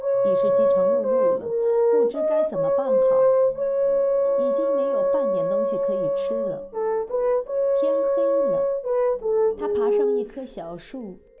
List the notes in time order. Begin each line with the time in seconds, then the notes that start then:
0.00 C#5
1.04 C5
1.42 A#4
2.14 D#5
2.52 C#5
2.84 C5
3.55 C#5
6.72 A4
7.09 B4
7.46 C#5
8.84 B4
9.21 A4
9.57 G#4